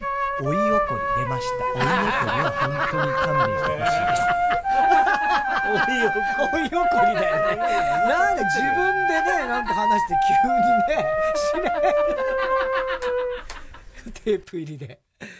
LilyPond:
\new Staff \with { instrumentName = "flute" } { \time 4/4 \tempo 4 = 143 cis''4 d''4 cis''4 b'4~ | b'4 cis''2 c''4~ | c''4 f''2 g''4 | gis''4 g''2. |
f''4 dis''4 f''2 | g''2~ g''8 gis''8 ais''4 | g''4 f''4 dis''4 d''8 dis''16 f''16 | d''4 c''2 b'4 | }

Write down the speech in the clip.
追い怒り出ました。追い怒りは本当に勘弁してほしいです。追い怒り。追い怒りだよね。なんで自分でね、なんか話して急にね、死ね。テープ入りで。